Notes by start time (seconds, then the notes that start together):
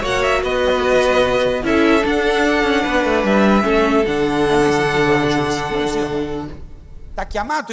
0.00 A#3 F#4 C#5 F#5
0.22 E5
0.42 B3 B4 D#5
1.63 C#4 E4 A4 E5
2.01 D4 F#5
2.63 C#4
2.82 B3 B4
3.04 A3
3.23 G3 E5
3.62 A3 C#4 A4
4.05 D3 D4 F#5